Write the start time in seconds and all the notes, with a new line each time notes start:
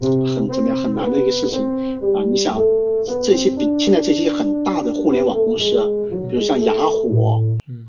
0.00 C3
0.48 C4
1.00 B3
1.52 C4
2.01 G3
2.56 A3
3.07 B3
3.31 C4
3.57 D4
5.09 B3
5.33 A3
5.58 G#3
6.11 F#3
6.35 G#3
6.60 A3
7.10 A2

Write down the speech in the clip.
很怎么样很难的一个事情啊。你想这些比现在这些很大的互联网公司啊，比如像雅虎、嗯。